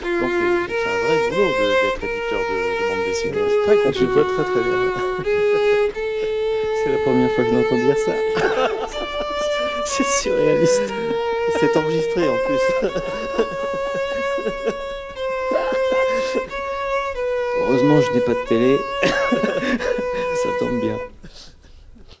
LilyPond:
\new Staff \with { instrumentName = "violin" } { \time 4/4 \tempo 4 = 91 f'4 ais'4 c''4 ais'4~ | ais'4 gis'4 fis'2 | gis'4 a'2.~ | a'4. d''4. cis''8 b'8~ |
b'8 ais'2 c''4 cis''8~ | cis''2. c''4~ | c''4 cis''4 b'2 | cis''2 b'2 | }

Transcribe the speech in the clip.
Donc, c'est un vrai boulot d'être éditeur de, bande dessinée. C'est très compliqué. Je vois très très bien. C'est la première fois que je l'entends dire ça. C'est surréaliste. C'est enregistré en plus. Heureusement, je n'ai pas de télé. ça tombe bien.